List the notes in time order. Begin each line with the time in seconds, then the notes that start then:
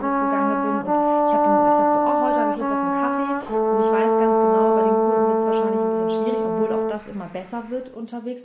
0.00 C#4
0.85 D4
2.58 C#4
3.48 A3